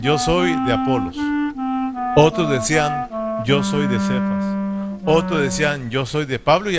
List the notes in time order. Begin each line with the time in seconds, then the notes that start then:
0.00 B3
0.34 C4
1.14 D4
1.54 C4
1.92 B3
2.29 A3
2.69 B3
3.08 A3
3.45 G3
4.99 F#3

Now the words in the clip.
yo soy de Apolos. Otros decían, yo soy de Cefas. Otros decían, yo soy de Pablo y